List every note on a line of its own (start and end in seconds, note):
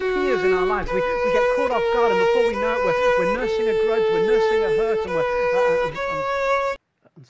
0.00 0.83 F#4
0.86 1.69 B4
1.69 2.53 A#4
2.53 3.38 B4
3.40 5.07 A4
5.07 5.92 B4
5.95 6.76 C#5